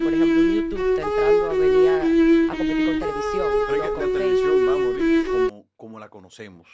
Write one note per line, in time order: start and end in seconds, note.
0.00 0.75 E4
0.75 1.00 F#4
1.01 1.50 G#4
1.50 2.00 F#4
2.00 2.50 E4
2.52 3.00 D#4
3.00 3.99 G#4
3.99 4.99 F#4
4.99 5.24 E4
5.25 5.49 F#4